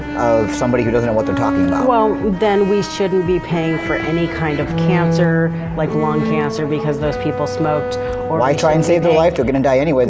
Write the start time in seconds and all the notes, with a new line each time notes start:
0.00 D4
1.16 C#4
2.33 D#4
3.53 E4
4.67 E3
5.89 A3
7.04 B3